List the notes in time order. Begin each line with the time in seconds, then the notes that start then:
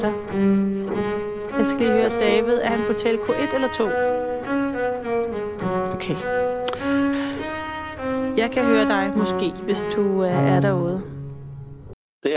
0.00 G#3
0.30 G3
0.94 G#3
1.50 C#4
1.81 B3
2.07 A#3
2.67 G#3
3.27 D#4
3.84 B3
4.44 C#4
4.73 B3
5.03 A#3
5.31 G#3
5.62 F#3
6.20 B3
6.78 C#4
7.39 D#4
7.97 C4
8.56 C#4
9.16 F#3
9.74 G#3
10.32 C#3